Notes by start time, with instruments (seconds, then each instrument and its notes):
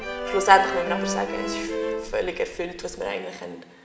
0.00 cello B3, viola G4, violin D5 G5
0.25 violin F5
0.45 cello C4, violin E5
0.65 violin C5
0.84 cello G3, violin B4 D5
1.25 cello G#3, viola E4, violin E5
1.66 cello A3, violin A4 C5